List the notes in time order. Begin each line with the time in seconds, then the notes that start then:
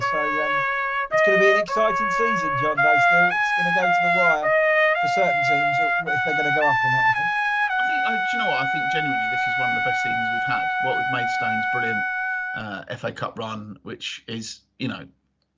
0.00 C#5
1.10 D#5
1.68 C#5
2.76 F5
3.30 G#5
3.81 F5
4.42 D#5
4.94 F5
6.06 F#5
6.61 A5
7.15 G#5
7.69 F#5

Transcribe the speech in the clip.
So um, it's going to be an exciting season, John. Though still, it's going to go to the wire for certain teams if they're going to go up or not. I think. I think. Uh, do you know what? I think genuinely this is one of the best seasons we've had. What with Maidstone's brilliant uh, FA Cup run, which is you know